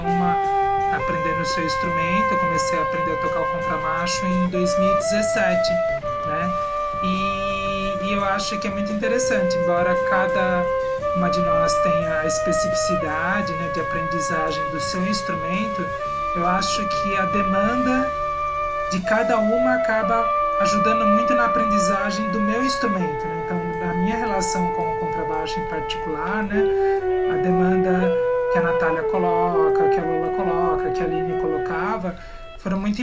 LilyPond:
\new Staff \with { instrumentName = "flute" } { \time 4/4 \tempo 4 = 60 g'4 c''2.~ | c''8 d''8 e''4 d''2~ | d''4 c''2 d''4 | dis''4 cis''2. |
d''2. e''4 | d''2 cis''4 a'4~ | a'2~ a'8 g'8 fis'4 | b'4 a'8 g'8 fis'2 | }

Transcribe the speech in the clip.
uma aprendendo o seu instrumento. Eu comecei a aprender a tocar o contramacho em 2017, né? E, e eu acho que é muito interessante, embora cada uma de nós tenha a especificidade né, de aprendizagem do seu instrumento, eu acho que a demanda de cada uma acaba ajudando muito na aprendizagem do meu instrumento. Né? Então, na minha relação com o contrabaixo em particular, né, a demanda que a Natália coloca, que a Lola coloca, que a Aline colocava, foram muito